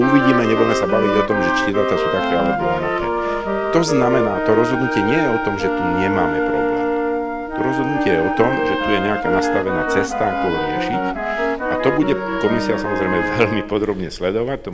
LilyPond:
<<
  \new Staff \with { instrumentName = "flute" } { \time 4/4 \tempo 4 = 140 c''8 d''8 dis''4 d''4 c''4 | dis''4 f''4. dis''8 d''4 | dis''4 d''4 dis''4 g''4~ | g''4 f''2.~ |
f''4. g''2~ g''8~ | g''8 f''2 dis''4 f''8~ | f''8 fis''4. e''4 dis''4 | cis''4 dis''8 cis''8 c''2 | }
  \new Staff \with { instrumentName = "oboe" } { \time 4/4 g'4 c''4 b'4 g'4 | c''2 ais'8 a'8 ais'4~ | ais'1~ | ais'1~ |
ais'2.~ ais'8 c''8~ | c''4. ais'8 gis'8 fis'4 b'8~ | b'4. ais'8 gis'4 fis'8 gis'8 | ais'2 gis'2 | }
  \new Staff \with { instrumentName = "clarinet" } { \time 4/4 dis'8 f'8 g'2 dis'4 | g'4 c'4 f'2 | g'4 gis'8 f'8 dis'2~ | dis'4 d'2.~ |
d'4. dis'2~ dis'8~ | dis'4. d'4 dis'8 cis'8 b8 | cis'8 dis'4 cis'8 b8 cis'8 dis'8 f'8 | fis'8 e'8 dis'2. | }
  \new Staff \with { instrumentName = "bassoon" } { \time 4/4 c'4~ c'16 d'16 c'8 g4 c4 | c'8 ais8 a8 g8 f4 ais8 gis8 | g8 gis8 ais4 dis2~ | dis4 ais2.~ |
ais4. dis'4 d'4 c'8 | ais8 gis4 ais4 b8 ais8 gis8~ | gis8 dis8 f8 fis8 gis8 ais8 b4 | fis4 g4 gis2 | }
>>